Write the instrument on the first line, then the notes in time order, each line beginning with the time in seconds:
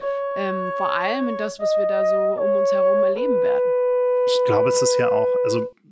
horn
0.00 C#5
1.59 D#5
2.37 C#5
3.16 B4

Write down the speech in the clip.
Ähm, vor allem in das, was wir da so um uns herum erleben werden. Ich glaube, es ist ja auch, also